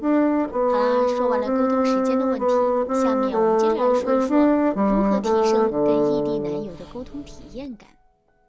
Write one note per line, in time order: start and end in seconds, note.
0.00 0.47 D4
0.52 1.44 B3
1.44 2.38 C4
2.38 2.85 B3
2.87 3.31 C4
3.31 3.76 A3
3.76 3.99 B3
4.05 4.28 C4
4.28 4.75 D4
4.75 5.22 G3
5.22 5.69 A3
5.69 6.64 D3